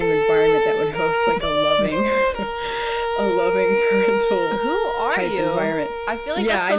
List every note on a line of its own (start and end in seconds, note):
0.00 0.92 A4
0.93 1.40 A#4
1.40 1.87 D5
1.90 2.34 C5
2.34 6.55 A#4